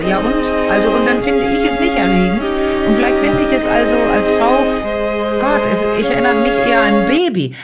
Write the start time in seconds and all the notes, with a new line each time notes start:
0.00 C4 D#4 G#4 D#5
1.20 C#4 F5
2.40 D#4 G4 D#5
3.60 C4 G#4
4.79 G#3 G#4 C5
6.00 C#4 C#5 F5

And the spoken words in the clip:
Ja und? Also und dann finde ich es nicht erregend und vielleicht finde ich es also als Frau Gott, es, ich erinnert mich eher an ein Baby.